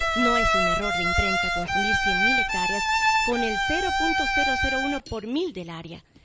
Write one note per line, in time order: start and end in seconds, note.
0.00 0.81 E5
0.81 1.64 F5
1.67 2.48 G5
2.48 3.32 A5
3.33 4.99 G5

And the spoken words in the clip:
No es un error de imprenta confundir 100.000 hectáreas con el 0.001 por mil del área.